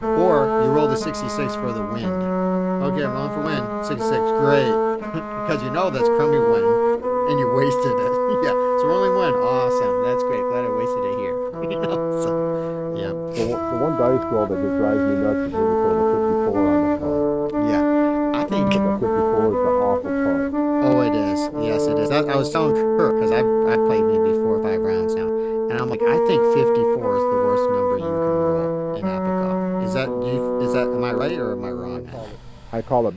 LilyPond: \new Staff \with { instrumentName = "bassoon" } { \time 4/4 \tempo 4 = 60 a4 gis4 fis4 gis4 | a4 gis4 ais4 b4~ | b2.~ b8 e8~ | e4. e'4 cis'4 a8~ |
a8 d'8 d8 d'4 g8 a8 b8 | cis'8 d'4 d4 a4.~ | a2 ais4 b4 | e4 fis4 b,2 | }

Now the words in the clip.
Or you roll the sixty-six for the wind. Okay, I'm rolling for wind. Sixty-six, great, because you know that's crummy wind, and you wasted it. yeah, so rolling wind, awesome. That's great. Glad I wasted it here. you know, so yeah, The, one- the one dice roll that just drives me nuts is when you throw the 54 on the putt. yeah. I think But the 54 is the awful putt. Oh, it is. Yes, it is. I, I was telling Kirk because I've I played maybe four or five rounds now, and I'm like, I think 54 is the worst number you can roll in APBA Is that do you? Is that am I right or am I wrong call on it, I call it